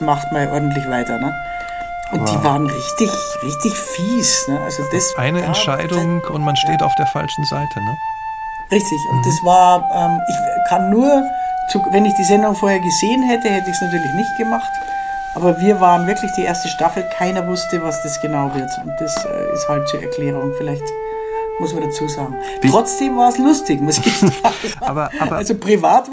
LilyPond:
\new Staff \with { instrumentName = "flute" } { \time 4/4 \tempo 4 = 78 f''2. d''4~ | d''4 c''2.~ | c''16 g''4 a''2 ais''8.~ | ais''16 a''8 g''8 f''4 fis''4 g''8.~ |
g''16 a''4 g''2~ g''8. | fis''2 e''2 | fis''8 e''8 d''4 b'4 a'4~ | a'4 g'2. | }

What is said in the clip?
macht mal ordentlich weiter. Ne? Und wow. die waren richtig, richtig fies. Ne? Also das Eine da, Entscheidung das, und man steht ja. auf der falschen Seite. Ne? Richtig. Und mhm. das war, ähm, ich kann nur, zu, wenn ich die Sendung vorher gesehen hätte, hätte ich es natürlich nicht gemacht. Aber wir waren wirklich die erste Staffel. Keiner wusste, was das genau wird. Und das äh, ist halt zur Erklärung. Vielleicht muss man dazu sagen. Wie? Trotzdem war es lustig, muss ich sagen. aber, aber, also privat